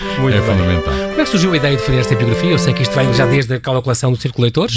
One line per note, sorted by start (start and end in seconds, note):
0.00 0.26 G3
0.00 1.66 G4
0.00 0.29 B4
0.00 1.13 D5
0.26 0.55 A3
0.26 0.56 C5
0.56 0.84 B3
0.56 1.70 D5
0.84 1.12 G3
1.13 1.41 C4
1.13 2.26 E5
1.41 1.69 B3
1.68 1.98 A3
1.68 2.81 A4
1.68 2.81 C5
1.98 2.26 G3
2.28 2.82 F3
2.28 3.39 D5
2.81 3.39 G3
2.81 3.11 G4
2.81 3.38 B4
3.11 3.39 F4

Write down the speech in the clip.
muito é bem. fundamental. Como é que surgiu a ideia de fazer esta biografia? Eu sei que isto vem já desde aquela coleção do Círculo Leitores.